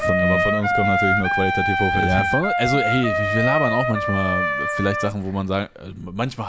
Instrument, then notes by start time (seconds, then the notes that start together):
trumpet
0.00 D#5
0.63 F5
1.23 G5
2.43 F5
3.03 D#5
3.94 D5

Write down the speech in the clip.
Von, Aber von uns kommt natürlich nur qualitativ hochwertig. ja, von, also hey, wir labern auch manchmal vielleicht Sachen, wo man sagt, äh, manchmal